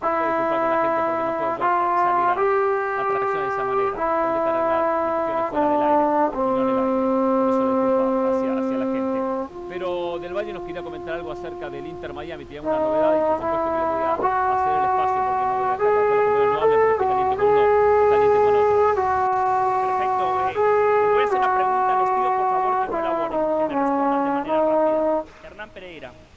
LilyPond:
\new Staff \with { instrumentName = "trombone" } { \time 4/4 \tempo 4 = 76 e'2 f'4 g'4~ | g'4 e'2 d'4 | c'1 | f'1 |
dis'4 e'4 fis'2 | gis'4 a'8 fis'8 gis'2 | fis'2 gis'4 fis'4~ | fis'4 e'8 dis'8 cis'4 dis'4 | }